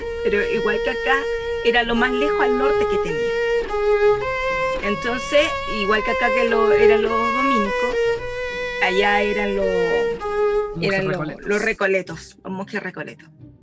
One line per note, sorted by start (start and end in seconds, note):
0.00 1.95 A#4
1.95 3.08 G#4
3.08 3.65 A#4
3.69 4.21 G#4
4.21 4.77 C5
4.82 5.96 C#5
5.96 6.48 C5
6.48 7.04 G#4
7.09 7.65 C#5
7.65 7.92 B4
7.92 8.18 A#4
8.18 9.60 B4
9.61 10.18 A#4
10.19 10.76 G#4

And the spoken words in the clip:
pero igual que acá era lo más lejos al norte que tenían. Entonces, igual que acá que lo, eran los dominicos, allá eran los eran los, recoletos, los monjes recoletos.